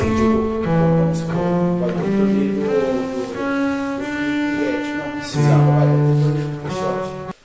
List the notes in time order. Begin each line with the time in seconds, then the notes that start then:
0.00 A3
0.65 E3
1.32 F3
2.01 G3
2.66 C4
3.35 C#4
4.00 D4
5.33 D3
6.68 F#3